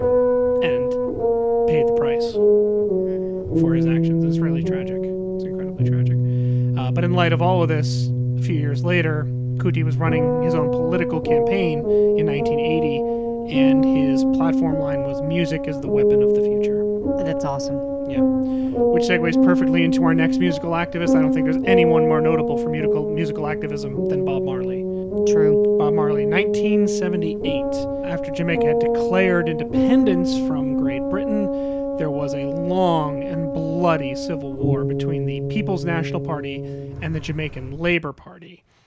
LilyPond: \new Staff \with { instrumentName = "tuba" } { \time 4/4 \tempo 4 = 52 b4 ais4 gis8 fis8 e4 | fis4 b,2.~ | b,8. b4 ais8 gis8 ais4 c'16~ | c'8. cis'4 gis4 cis'4 c'16~ |
c'16 ais8 c'4 cis'8 c'8 ais4 gis16~ | gis8. fis4 gis2 cis'16~ | cis'8. ais4 c'4 cis'4~ cis'16~ | cis'2 cis2 | }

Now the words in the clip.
and paid the price for his actions. It's really tragic. It's incredibly tragic. Uh, but in light of all of this, a few years later, Kuti was running his own political campaign in 1980, and his platform line was "Music is the weapon of the future." That's awesome. Yeah. Which segues perfectly into our next musical activist. I don't think there's anyone more notable for musical musical activism than Bob Marley. True. Bob Marley, 1978. After Jamaica had declared independence from Great Britain, there was a long and bloody civil war between the People's National Party and the Jamaican Labour Party.